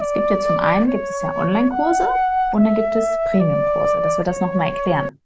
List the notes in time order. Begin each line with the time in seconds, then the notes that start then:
0.00 D5
0.86 C#5
1.70 F#5
2.56 E5
3.39 D5
4.27 C#5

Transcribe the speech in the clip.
Es gibt ja zum einen, gibt es ja Online-Kurse, und dann gibt es Premium-Kurse, dass wir das nochmal erklären.